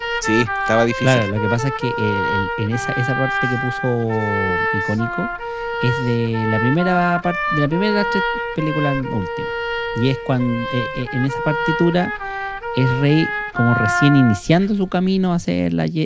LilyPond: \new Staff \with { instrumentName = "oboe" } { \time 4/4 \tempo 4 = 133 ais'8 a'8 g'4 c''4 ais'8 a'8 | ais'2 g'2~ | g'4 a'2 f'4 | ais'2 a'4 f'4 |
d''4 ais'2 c''4 | ais'2. c''4~ | c''8 gis'8 ais'4. gis'8 g'4 | ais'4 gis'4 f'2 | }